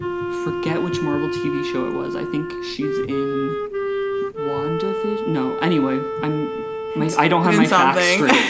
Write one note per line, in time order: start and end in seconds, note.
0.00 2.78 F4
2.78 3.07 G4
3.07 3.69 G#4
3.70 4.32 G4
4.33 8.34 A4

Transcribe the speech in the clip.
Forget which Marvel TV show it was. I think she's in WandaVision. No, anyway, I'm. My, I don't have my facts straight.